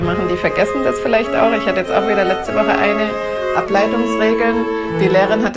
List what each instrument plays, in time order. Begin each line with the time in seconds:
0.00 double bass G#3, clarinet G#4, violin C5, flute D#5
1.20 double bass C#4, violin C#5, flute E5
1.79 double bass C4, clarinet A4, violin D#5
1.87 flute F#5
2.45 double bass C#4, clarinet G#4, violin C#5, flute E5
3.04 double bass G#3, violin C5, flute D#5
3.36 clarinet F#4
3.66 double bass A3, clarinet E4, flute C#5, violin C#5
4.32 violin A4
4.89 double bass E3, flute B4
5.19 double bass F#3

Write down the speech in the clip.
machen, die vergessen das vielleicht auch. Ich hatte jetzt auch wieder letzte Woche eine Ableitungsregeln. Die Lehrerin hat